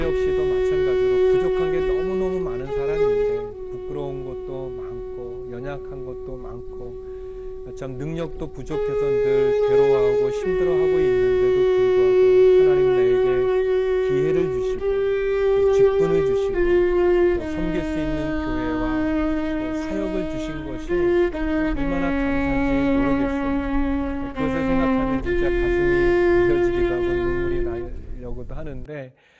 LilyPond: \new Staff \with { instrumentName = "viola" } { \time 4/4 \tempo 4 = 69 fis'2. gis'4 | fis'1~ | fis'2 gis'2 | fis'1~ |
fis'4 g'2 f'4 | dis'1 | f'8 dis'8 cis'2. | c'4 f'2. | }